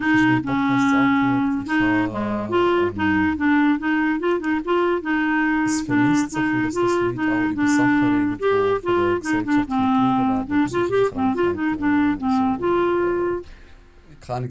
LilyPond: \new Staff \with { instrumentName = "clarinet" } { \time 4/4 \tempo 4 = 143 dis'4 cis'2. | dis'4 gis4 f'4 dis'4 | d'4 dis'4 f'8 dis'8 f'4 | dis'2 d'4 dis'4 |
f'4 dis'4 d'2 | g'4 f'4 dis'8 d'8 c'4~ | c'4 d'8 f'8 g'8 c'8 f'8 dis'8 | d'4 c'4 f'2 | }